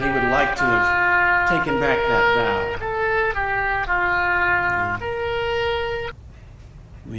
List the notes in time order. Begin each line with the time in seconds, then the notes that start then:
0.00 G4
0.57 F4
1.66 A#4
2.80 A4
3.34 G4
3.86 F4
5.00 A#4